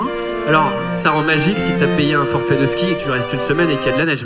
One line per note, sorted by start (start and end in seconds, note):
0.00 1.00 A#3
0.00 0.28 A#3
0.00 0.53 F4
0.00 1.04 D5
0.29 0.52 A3
0.52 0.77 G3
0.52 1.52 A#4
0.79 1.03 F3
1.03 1.53 D#3
1.03 1.29 D#4
1.03 1.51 G5
1.29 1.52 D4
1.51 2.04 F3
1.51 1.77 C4
1.51 2.02 A4
1.51 1.76 F5
1.77 2.99 F4
1.77 2.00 D#5
2.00 3.03 A#3
2.00 3.01 A#4
2.00 3.50 D5
2.99 3.53 B3
2.99 3.99 G4
2.99 3.51 D5
3.55 4.03 C4
3.55 4.03 C5
3.55 4.03 D#5